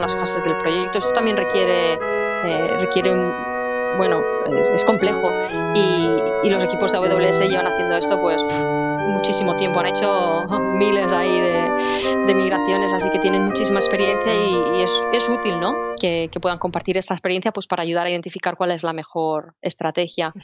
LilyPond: <<
  \new Staff \with { instrumentName = "trumpet" } { \time 4/4 \tempo 4 = 120 cis''2 dis''2 | e''4 fis''4 dis''2~ | dis''4 e''4 fis''4 gis''4 | fis''2 e''4 g''4 |
fis''2 g''2~ | g''4 c''4 d''2 | dis''4 ais''4 g''4 dis''4~ | dis''4 d''2. | }
  \new Staff \with { instrumentName = "horn" } { \time 4/4 ais'2 b'2~ | b'4 cis''4 b'2~ | b'2 a'4 gis'4 | cis''4 b'8 a'8 g'4 a'4~ |
a'2 b'2~ | b'4 g'4 gis'4 g'4~ | g'4 ais'2 c''4~ | c''4 ais'2. | }
  \new Staff \with { instrumentName = "trombone" } { \time 4/4 fis'1 | gis'4 fis'2.~ | fis'4 b4 cis'8 dis'8 e'4~ | e'4 dis'4 b4 e'4 |
d'1~ | d'4 dis'4 f'8 dis'8 d'4 | c'4 f'4 dis'8 f'8 g'4 | f'1 | }
  \new Staff \with { instrumentName = "tuba" } { \time 4/4 fis2 b4 ais4 | gis4 ais4 b2 | a4 gis4 fis4 e4 | a4 b4 e4 cis'4 |
d'4 d4 g2~ | g4 c'2 b4 | c'4 d'4 dis'8 d'8 c'8 ais8 | gis8 f8 ais2. | }
>>